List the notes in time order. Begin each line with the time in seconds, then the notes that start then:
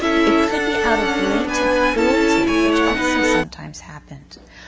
0.00 C#4 E4 A4 E5
0.49 D4 F#5
0.99 C#4
1.45 B3 B4 G#5
1.94 C#4 E4 A4 A5
2.46 A3 C#5 G#5
2.72 F#5
2.93 B3 D#4 B4
3.21 A4